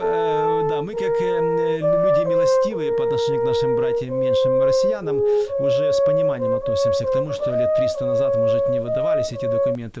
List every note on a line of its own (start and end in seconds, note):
0.00 0.89 A4
0.92 1.81 A#4
1.81 2.25 D5
2.25 2.70 C5
2.71 4.07 A#4
4.08 4.99 C5
5.02 5.46 G#4
5.46 6.37 C#5
6.38 6.60 C5
6.61 7.03 C#5
7.03 7.25 C5
7.26 7.38 C#5
7.39 7.50 D5
7.50 7.94 D#5
7.94 8.84 C#5
8.84 9.30 D#5
9.32 9.75 C#5